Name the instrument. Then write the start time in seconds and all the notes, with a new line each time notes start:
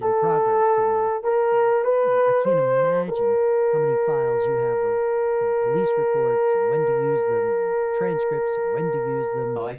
horn
0.01 A4
1.23 A#4
1.84 B4
2.44 C5
3.08 A#4